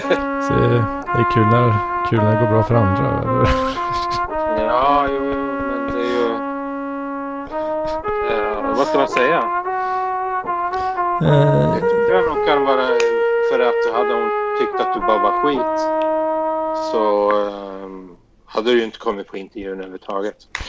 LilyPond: \new Staff \with { instrumentName = "trombone" } { \time 4/4 \tempo 4 = 112 cis'2 f'2 | dis'4 cis'4 c'4 f'4 | dis'4 cis'2.~ | cis'2 dis'4 gis'4 |
cis'8 dis'8 f'4 fis'4. f'8 | fis'8 f'8 dis'4 ais'4 gis'4 | ais'2 gis'4. fis'8 | f'4 dis'2. | }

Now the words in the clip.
Så det är kul när, kul när det går bra för andra. Ja, jo, jo, men det är ju... Eh, vad ska man säga? Eh, det kan nog kan vara för att hade hon tyckt att du bara var skit så um, hade du ju inte kommit på intervjun överhuvudtaget.